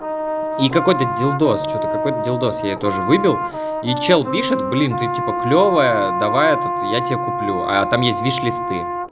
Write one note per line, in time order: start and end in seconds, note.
0.00 0.70 D#4
0.72 1.40 F4
1.40 2.79 D#4
2.83 3.52 F4
3.52 3.85 D#4
3.85 4.20 D4
4.23 4.89 C4
4.89 9.08 F4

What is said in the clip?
И какой-то дилдос, что-то какой-то дилдос я ей тоже выбил. И чел пишет, блин, ты типа клевая, давай этот, я тебе куплю. А там есть виш-листы.